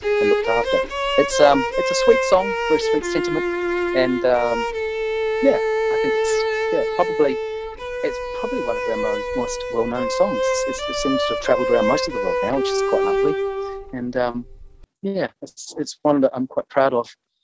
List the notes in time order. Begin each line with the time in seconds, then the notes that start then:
0.02 G#4
0.43 A#4
0.64 C5
0.89 C#5
1.30 C5
1.50 A#4
1.71 C5
2.38 A#4
2.81 A4
3.01 F4
4.34 A#4
4.73 A4
7.78 B4
9.94 C5
10.78 D5
11.44 C5
12.10 B4
12.54 G4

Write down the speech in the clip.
and looked after. It's um, it's a sweet song, very sweet sentiment, and um, yeah, I think it's yeah probably it's probably one of our most well-known songs. It's, it seems to have travelled around most of the world now, which is quite lovely, and um, yeah, it's it's one that I'm quite proud of.